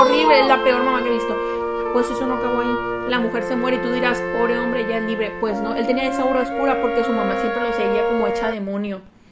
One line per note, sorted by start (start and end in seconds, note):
0.00 1.06 A3
0.00 6.49 F4
0.00 1.03 C5
0.00 1.58 C5
1.04 2.10 A#3
1.04 3.11 D5
1.58 1.83 A#4
1.83 2.09 A4
2.09 3.14 A#2
2.09 3.12 A#4
3.12 5.45 F3
3.12 5.45 A4
3.12 5.45 C5
5.45 6.99 C#4
5.45 5.97 A#4
5.45 8.54 F5
5.97 6.48 C5
6.48 8.54 A#4
6.48 8.54 C#5
6.99 7.51 C4
7.53 8.54 A#3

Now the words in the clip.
Horrible, es la peor mamá que he visto. Pues eso no acabó ahí. La mujer se muere y tú dirás, pobre hombre, ya es libre. Pues no, él tenía esa aura oscura porque su mamá siempre lo seguía como hecha demonio.